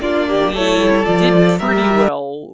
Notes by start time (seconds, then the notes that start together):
0.00 A#3 D4 F4 D5
0.28 G4
0.53 A3 E4 A4 C#5
0.78 G3
1.04 F3 F4 D5
1.58 G3 G4 A#4 E5